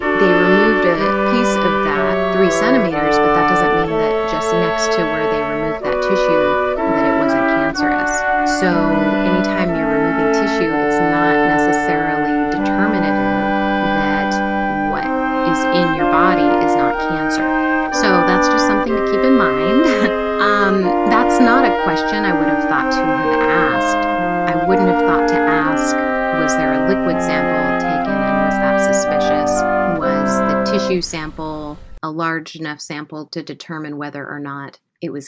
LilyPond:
<<
  \new Staff \with { instrumentName = "flute" } { \time 4/4 \tempo 4 = 62 d''2 e''4 fis''4 | e''2 d''4 e''4 | fis''4 e''2 fis''4~ | fis''4 g''2.~ |
g''8 f''4 g''2 dis''8~ | dis''4. f''4 g''4.~ | g''8 f''2 dis''4.~ | dis''8. f''16 dis''8 d''4. c''4 | }
  \new Staff \with { instrumentName = "oboe" } { \time 4/4 a'4 b'4 cis''4 d''4 | cis''2 b'4 a'8 g'8 | fis'4 b'4 a'2~ | a'4 b'2~ b'8 c''8~ |
c''4 ais'4 c''8 d''4 c''8~ | c''4. ais'2 c''8~ | c''4. ais'8 gis'8 g'4. | gis'4 g'4. f'8 e'4 | }
  \new Staff \with { instrumentName = "clarinet" } { \time 4/4 fis'4 g'2 a'4~ | a'2 fis'4 e'4 | d'2 cis'4 d'4~ | d'2.~ d'8 dis'8~ |
dis'8 f'4 dis'4 d'4 g'8~ | g'8 gis'4 f'4 dis'4.~ | dis'4. d'4. c'4~ | c'2 b4 g4 | }
  \new Staff \with { instrumentName = "bassoon" } { \time 4/4 d'4 g4 fis8 e8 d4 | a2 b4 cis'4 | d'4 g4 a4 d4~ | d4 g2~ g8 c'8~ |
c'8 d'4 dis'4 b4 c'8~ | c'4. d'4 dis'8 d'8 c'8 | ais8 gis8 f8 ais4 c'4 c8 | f4 g4 g,4 c4 | }
>>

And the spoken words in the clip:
they removed a piece of that three centimeters, but that doesn't mean that just next to where they removed that tissue that it wasn't cancerous. So, anytime you're removing tissue, it's not necessarily determinative that what is in your body is not cancer. So, that's just something to keep in mind. um, that's not a question I would have thought to have asked. I wouldn't have thought to ask, was there a liquid sample taken and was that suspicious? Was the tissue sample a large enough sample to determine whether or not it was